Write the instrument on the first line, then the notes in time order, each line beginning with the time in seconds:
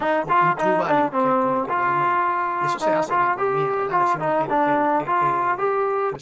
trombone
0.00 D#4
0.28 F4
0.58 D#4
0.86 D4
1.12 C4
1.69 F4
2.80 D#4
3.09 F4
3.37 G4
3.90 F4
4.19 D#4
4.49 D4
5.06 F4
5.58 G4